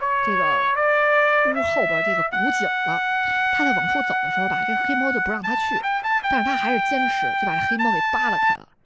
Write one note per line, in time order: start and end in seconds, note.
0.00 0.75 C#5
0.75 1.53 D5
1.54 2.31 E5
2.31 5.43 F#5
5.43 5.82 A5
5.83 6.02 G5
6.03 6.22 A5
6.22 7.78 G5
7.78 8.55 A5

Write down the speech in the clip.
这个屋后边这个古井了。他在往出走的时候吧，这黑猫就不让他去，但是他还是坚持，就把这黑猫给扒拉开了。